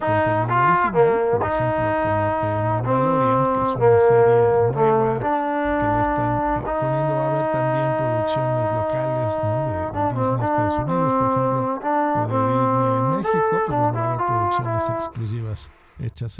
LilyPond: \new Staff \with { instrumentName = "trombone" } { \time 4/4 \tempo 4 = 127 dis'4 f'4 ais4 dis'4~ | dis'2 c'2 | ais2 a4 d'4~ | d'2 dis'2~ |
dis'1~ | dis'4 d'8 c'8 d'4 c'4~ | c'4 d'4 c'2 | a'4 d'8 e'8 f'4 e'4 | }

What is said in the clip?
contenido original, por ejemplo como The Mandalorian, que es una serie nueva, que lo están eh, poniendo. Va a haber también producciones locales, ¿no? De, Disney Estados Unidos, por ejemplo, o de Disney México. Pues bueno, va a haber producciones exclusivas hechas